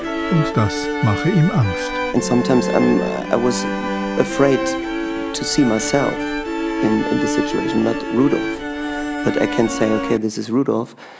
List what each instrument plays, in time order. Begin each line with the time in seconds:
0.00 cello C#4, viola E4, violin A4 E5
0.52 cello D4, viola D4, violin F#5
1.61 cello B3, violin B4 G5
2.14 cello F#3, viola A3, violin C5 A5
3.19 viola D4, violin B4
3.25 cello G3, violin G5
4.27 cello C4, viola E4, violin C5
4.83 cello C#4, violin A4
5.35 viola D4, cello D4, violin F#5
6.19 violin G5
6.44 cello C#4, viola E4, violin A5
6.98 viola D4, cello D4
7.49 cello C#4, viola E4
7.77 viola D4
8.04 viola E4
8.29 violin G5
8.58 viola D4, cello D4, violin F#5
9.38 violin B4
9.64 cello A#3, viola C#4, violin C#5